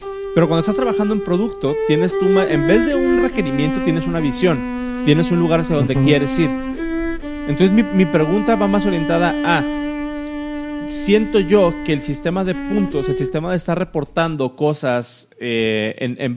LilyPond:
\new Staff \with { instrumentName = "viola" } { \time 4/4 \tempo 4 = 144 g'1 | a'4 g'4 e'4 f'4 | c'2 b2~ | b2~ b16 c'4.~ c'16~ |
c'16 e'4 d'2~ d'8.~ | d'1~ | d'1~ | d'2 cis'4 fis'4 | }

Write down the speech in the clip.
Pero cuando estás trabajando en producto, tienes tú, en vez de un requerimiento, tienes una visión, tienes un lugar hacia donde quieres ir. Entonces mi, mi pregunta va más orientada a, siento yo que el sistema de puntos, el sistema de estar reportando cosas eh, en,